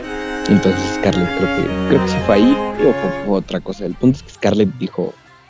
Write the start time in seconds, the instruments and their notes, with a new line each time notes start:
0.00 cello C4 D#4, flute G#4, violin F#5
1.12 cello C#4, violin F5
1.28 cello C#4
1.66 cello F#3, flute A#4, violin D#5
1.95 cello C4
2.07 cello A#3
2.19 cello G#3 C4, flute G#4
2.75 cello C#3 F4, violin C#5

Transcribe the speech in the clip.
Entonces Scarlett creo que creo que sí fue ahí o fue, otra cosa. El punto es que Scarlett dijo,